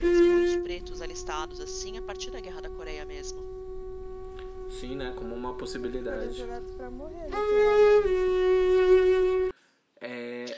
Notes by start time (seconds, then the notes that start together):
0.02 F4
0.73 F#4
7.32 G#4
8.04 F#4